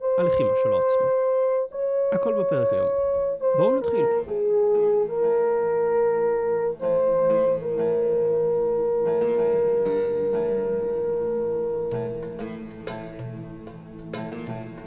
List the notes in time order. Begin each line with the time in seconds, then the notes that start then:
0.00 C5
1.71 C#5
3.40 C5
3.81 A#4
4.27 G#4
5.08 A#4
6.79 C5
7.61 A#4